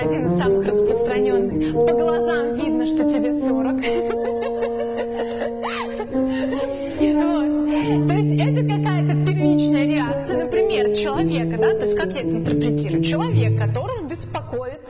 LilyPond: \new Staff \with { instrumentName = "tuba" } { \time 4/4 \tempo 4 = 140 dis8 f8 g8 gis8 ais8 gis8 g8 dis8 | ais2 dis'4 d'4 | c'4 ais2.~ | ais2~ ais16 c'4 cis'8.~ |
cis'16 d'2 d4.~ d16~ | d2 d'4. cis'8 | b8 a8 gis4 e4 a8 gis8 | fis8 e8 d4 e4 a,4 | }